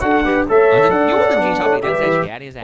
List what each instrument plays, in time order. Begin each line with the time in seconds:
0.00 tuba D4, trombone F#4, horn A4, trumpet F#5
0.24 trombone G4, horn B4
0.47 tuba A3, trombone A4, horn C#5, trumpet E5
0.90 tuba D4, horn D5, trumpet F#5
1.16 tuba C#4
1.35 tuba B3, trombone D4
1.59 tuba A3, horn C#5
1.81 tuba G3, trombone G4, horn B4, trumpet E5
2.02 tuba E3